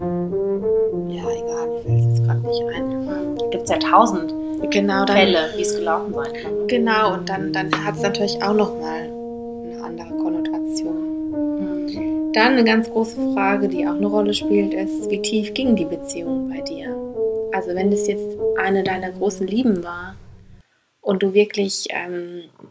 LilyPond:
\new Staff \with { instrumentName = "tuba" } { \time 4/4 \tempo 4 = 98 f8 g8 a8 f8 ais4 ais,4 | ais8 c'8 d'8 ais8 dis'4. d'8 | c'8 ais8 gis4 ais8 gis8 g8 f8 | dis4 ais2.~ |
ais8 dis'2 d'4 dis'8~ | dis'8 ais4 c'4 d'4 dis'8~ | dis'8 gis4 cis'4 c'8 cis'8 b8 | a4 gis4 a8 g8 fis4 | }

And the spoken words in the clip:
ja, egal, mir fällt es jetzt gerade nicht ein. Da gibt es ja tausend Genau, dann, Fälle, wie es gelaufen sein kann. Ne? Genau, und dann, dann hat es natürlich auch nochmal eine andere Konnotation. Mhm. Dann eine ganz große Frage, die auch eine Rolle spielt, ist, wie tief ging die Beziehung bei dir? Also wenn es jetzt eine deiner großen Lieben war und du wirklich ähm,